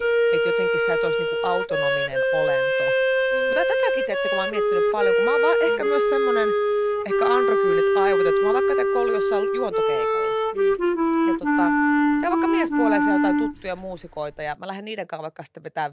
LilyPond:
\new Staff \with { instrumentName = "clarinet" } { \time 4/4 \tempo 4 = 142 ais'1 | cis''4 c''2.~ | c''4.~ c''16 cis''4 gis'4 ais'16~ | ais'4.~ ais'16 gis'2~ gis'16~ |
gis'8. g'2.~ g'16~ | g'2. a'4~ | a'4 g'8 f'8 e'4 d'4~ | d'4 e'4 d'2 | }